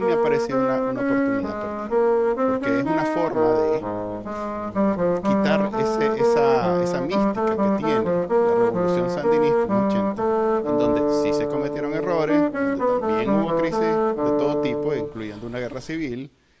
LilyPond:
\new Staff \with { instrumentName = "bassoon" } { \time 4/4 \tempo 4 = 127 ais4 c'4 cis'4 gis4 | ais4 c'8 cis'8 dis'4 dis4 | gis,4 gis4 g8 f8 g4 | a4 ais4 f4 g8 a8 |
g8 a8 f8 ais4 f4 ais8~ | ais8 g4 a4 d4.~ | d2 d'8 cis'8 b8 a8 | g8 e8 a4 d2 | }